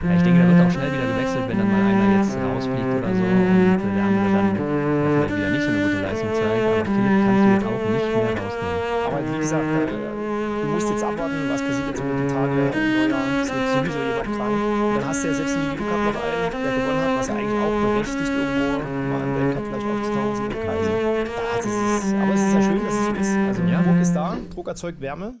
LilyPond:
\new Staff \with { instrumentName = "cello" } { \time 4/4 \tempo 4 = 79 f4 c'4 g4 c4 | fis4 g4 d4 d'4 | a4 g4 a4 ais4 | dis4 gis4.~ gis16 cis'4 cis16~ |
cis8. dis'8 cis'8 c'8 ais8 gis4 cis'16~ | cis'8. gis8 ais8 c'4 gis4 cis'16~ | cis'8. cis4 gis4~ gis16 a4 | ais8 gis8 g4 gis8 g8 f4 | }